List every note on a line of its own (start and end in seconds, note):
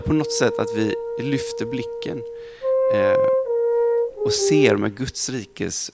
0.00 2.61 A#4
2.61 3.45 C5
3.45 4.11 A#4
4.16 4.37 G#4
4.37 4.81 G4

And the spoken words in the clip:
på något sätt att vi lyfter blicken eh, och ser med Guds rikes